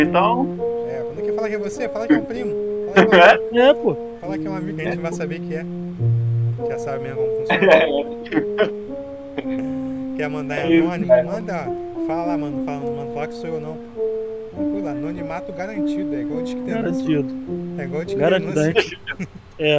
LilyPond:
\new Staff \with { instrumentName = "tuba" } { \time 4/4 \tempo 4 = 103 f4 ais4 gis4 cis'4 | gis4 a4 ais4~ ais16 dis8.~ | dis16 f2 ais,4 ais8.~ | ais16 a4 ais4 gis4 cis'8.~ |
cis'16 c'2 f4.~ f16 | f'8 e'8 d'8 c'8 ais2 | a4 d'4 cis'4 d'4 | b4 c'4 f4 g4 | }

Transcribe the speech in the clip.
então. É, quando quer falar que é você, fala que é um primo. Fala que é um amigo, É, pô. fala que é um amigo que a gente não vai saber que é. Já sabe mesmo como funciona. Quer mandar É anônimo? Manda. Fala lá, mano. Fala, mano, fala que sou eu não. pô. Tranquilo, anonimato garantido. É igual de que. Garantido. É igual de que Garantido. denúncia. É,